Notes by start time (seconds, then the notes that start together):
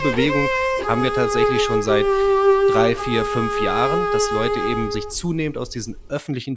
0.00 C5
0.16 A#4
0.28 C5
0.83 G#4
1.87 G4
2.97 G#4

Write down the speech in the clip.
Bewegung haben wir tatsächlich schon seit drei, vier, fünf Jahren, dass Leute eben sich zunehmend aus diesen öffentlichen